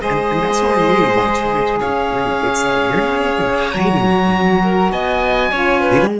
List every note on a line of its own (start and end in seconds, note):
0.00 1.80 G#3
0.00 3.71 G#4
0.00 1.79 C5
0.00 1.79 D#5
1.79 3.74 C#4
1.79 4.62 C#5
1.79 3.73 F5
3.73 4.91 F#3
3.73 5.51 F#4
3.73 4.91 A#5
4.62 4.92 A#4
4.91 5.51 B3
4.91 5.50 D#5
4.91 6.07 G#5
5.50 6.07 C#4
5.50 6.07 F4
5.50 5.80 C#5
5.80 6.07 B4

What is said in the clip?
And and that's what I mean about 2023. It's like they're not even hiding it anymore. They don't